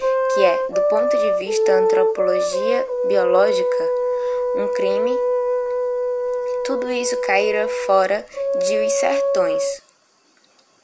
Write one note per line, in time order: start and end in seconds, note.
0.00 0.71 C5
0.72 1.44 D5
1.46 2.16 A4
2.16 2.52 D5
2.52 2.87 C5
2.87 8.29 B4
8.33 9.78 C#5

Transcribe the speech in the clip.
que é, do ponto de vista antropologia biológica, um crime, tudo isso caíra fora de Os Sertões,